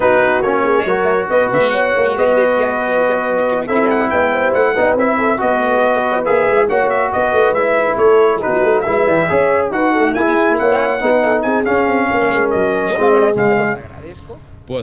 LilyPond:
<<
  \new Staff \with { instrumentName = "trumpet" } { \time 4/4 \tempo 4 = 139 b'4 cis''2 dis''8 e''8 | fis''4 dis''2.~ | dis''8 e''8 fis''8 g''4 fis''4 e''8~ | e''8 dis''2 e''4 fis''8 |
e''8 dis''4 e''4 cis''4 b'8~ | b'8 e''2 fis''4 gis''8~ | gis''8 fis''2 gis''8 f''4~ | f''4 dis''2 f''4 | }
  \new Staff \with { instrumentName = "horn" } { \time 4/4 fis'4. gis'8 ais'4 b'4 | cis''4 b'2.~ | b'8 a'4 b'8 c''4 b'4 | a'8 b'2. cis''8~ |
cis''8 b'2 a'8. gis'16 fis'8~ | fis'8 b'4 cis''4 b'8 a'8 gis'8~ | gis'8 cis''4 b'8 a'8 gis'4. | ais'2 gis'2 | }
  \new Staff \with { instrumentName = "trombone" } { \time 4/4 dis'4 cis'4 fis'2~ | fis'1~ | fis'8 e'2~ e'8 dis'8 e'8~ | e'8 fis'2 gis'4 fis'8~ |
fis'4. e'2 dis'8~ | dis'8 e'4 gis'4 fis'4 e'8~ | e'4. dis'4. cis'4~ | cis'2 c'4 gis4 | }
  \new Staff \with { instrumentName = "tuba" } { \time 4/4 b4 ais4 fis4 b4~ | b8 ais8 b2.~ | b8 c'4 b4 a8 b8 c'8~ | c'8 b2 ais8 gis8 ais8~ |
ais8 b8 a8 gis4 a4 b8 | a8 gis8 e8 cis'4 dis'4 e'8~ | e'8 ais4 b4 c'8 cis'8 c'8 | ais8 gis8 fis4 gis4 cis4 | }
>>